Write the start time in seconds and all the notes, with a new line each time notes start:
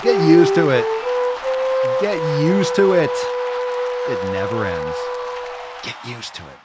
0.03 G4
0.72 A4
1.03 B4
1.42 C5
2.09 B4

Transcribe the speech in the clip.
Get used to it. Get used to it. It never ends. Get used to it.